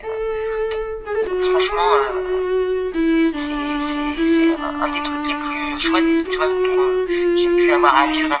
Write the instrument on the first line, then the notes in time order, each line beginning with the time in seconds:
viola
0.03 A4
1.06 G#4
1.14 A4
1.26 F#4
1.67 G#4
2.09 F#4
2.94 E4
3.32 D4
4.17 E4
4.56 D4
5.83 E4
6.25 F#4
7.06 F4
7.91 D#4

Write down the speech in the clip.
euh, franchement, euh, c'est c'est- c'est un- des trucs les plus chouettes, tu vois, qu'on- j'ai pu avoir à vivre dans